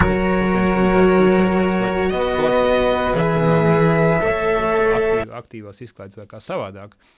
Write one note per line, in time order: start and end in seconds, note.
0.00 2.10 F#3
0.00 3.14 F#4
0.00 2.09 A#4
0.00 2.09 C#5
2.09 3.14 B3
2.09 4.23 B4
2.09 3.14 D#5
3.14 4.19 E3
3.14 4.19 G#4
3.14 5.24 E5
4.20 5.24 A3
4.20 5.24 A4
4.20 5.24 C#5